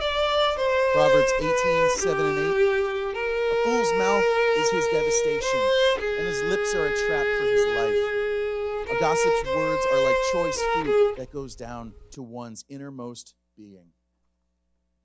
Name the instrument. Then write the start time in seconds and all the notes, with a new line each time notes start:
violin
0.00 D5
0.57 C5
1.41 B4
1.99 G4
3.14 A#4
5.41 C5
5.99 G#4
8.86 A#4
9.44 C5
10.56 A#4
10.85 G#4